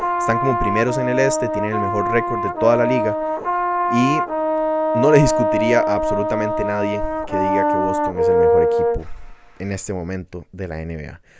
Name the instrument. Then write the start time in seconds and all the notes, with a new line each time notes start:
trombone
0.00 F4
0.85 D#4
1.71 F4
2.55 D#4
3.44 F4
4.27 D#4
7.28 D4
8.14 A#3